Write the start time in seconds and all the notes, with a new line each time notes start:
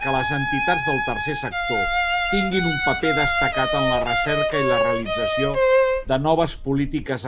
0.00 G#5
1.51 F5
2.51 F#5
3.02 F5
3.52 D#5
4.06 F5
4.26 D#5
4.52 C#5
5.05 D#5
5.53 C5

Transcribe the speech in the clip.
que les entitats del tercer sector tinguin un paper destacat en la recerca i la realització de noves polítiques